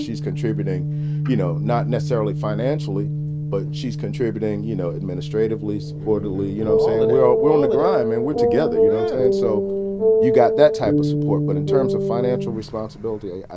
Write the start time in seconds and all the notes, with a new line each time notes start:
0.00 D3
6.65 A3
8.35 A#3
8.73 A3
9.18 G3
9.98 A3
10.84 D3
11.66 G3